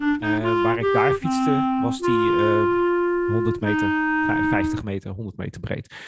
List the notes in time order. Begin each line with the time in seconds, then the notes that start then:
0.00 D4
0.20 D#4
0.41 F4
0.79 G4
1.20 C4
1.99 F4
3.61 D#4